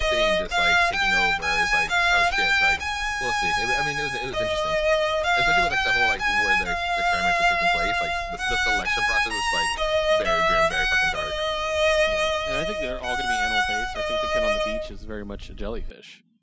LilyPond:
\new Staff \with { instrumentName = "violin" } { \time 4/4 \tempo 4 = 129 dis''4 f''4 g''4 gis''4 | f''4 g''4 gis''2~ | gis''4~ gis''16 dis''2 f''8.~ | f''16 g''4 gis''4 f''4.~ f''16~ |
f''2 fis''4 gis''4 | ais''4 dis''4 e''4 fis''4 | dis''1 | fis''2 dis''2 | }